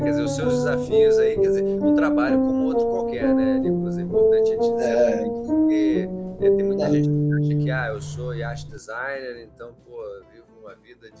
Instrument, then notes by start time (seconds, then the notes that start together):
tuba
0.00 D4
0.23 C#4
0.41 B3
0.90 A3
1.36 G3
1.80 D4
2.27 C4
2.72 A#3
3.20 C4
3.63 F3
4.12 A3
4.57 A#3
5.47 D#4
5.93 F#3
6.40 G3
6.83 D3